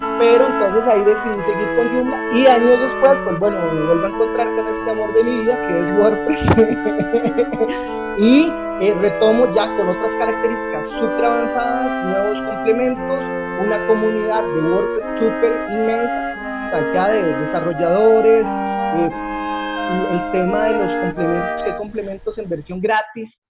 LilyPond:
<<
  \new Staff \with { instrumentName = "flute" } { \time 4/4 \tempo 4 = 88 a'4 b'2 cis''4 | d''4 e''8 d''8 cis''2 | fis''1 | e''4 d''4 c''2 |
d''4 e''2 c''4~ | c''4 cis''4 dis''4 f''4 | dis''2 f''4 g''4 | gis''4 f''2 dis''4 | }
  \new Staff \with { instrumentName = "oboe" } { \time 4/4 e'4. fis'8 gis'4 a'4~ | a'4 b'4 a'2~ | a'2. b'4~ | b'4 gis'4 a'2 |
g'2. a'4~ | a'4 ais'4 gis'2~ | gis'2. ais'4 | c''2 ais'8 gis'8 g'4 | }
  \new Staff \with { instrumentName = "clarinet" } { \time 4/4 cis'4 b4 e'2 | fis'4 e'2. | d'1 | e'1 |
d'4 c'2. | f'2 dis'4 cis'4 | c'8 cis'8 dis'4 cis'4. ais8 | dis'2 d'4 ais4 | }
  \new Staff \with { instrumentName = "bassoon" } { \time 4/4 a4 gis4 e4 a4 | gis8 fis8 gis4 a4 a,4 | d2 d'8 cis'8 b8 a8 | gis4 e4 a2 |
b4 c'4 c4 f4~ | f4 ais4 c'4 cis'4 | gis8 ais8 c'4 cis'4 g4 | gis2 ais4 dis4 | }
>>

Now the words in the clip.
pero entonces ahí decidí seguir con Joomla y años después, pues bueno, me vuelvo a encontrar con este amor de mi vida que es WordPress. Y eh, retomo ya con otras características súper avanzadas, nuevos complementos, una comunidad de WordPress súper inmensa sea, ya de desarrolladores, eh, el tema de los complementos, que complementos en versión gratis,